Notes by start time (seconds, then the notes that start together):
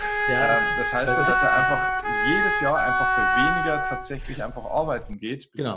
0.00 G#4
1.05 F#4
2.03 G#4
2.74 F#4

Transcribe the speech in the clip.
Ja, das, ähm, das heißt ja, dass er einfach jedes Jahr einfach für weniger tatsächlich einfach arbeiten geht, genau.